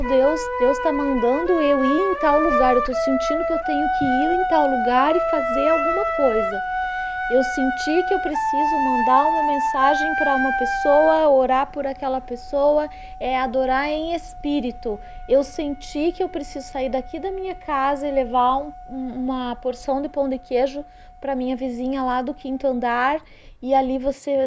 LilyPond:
\new Staff \with { instrumentName = "flute" } { \time 4/4 \tempo 4 = 83 b'2 cis''4 d''4 | e''4 fis''2 e''4~ | e''4 fis''2~ fis''8 a''8~ | a''4. g''2 fis''8~ |
fis''1~ | fis''1~ | fis''1~ | fis''1 | }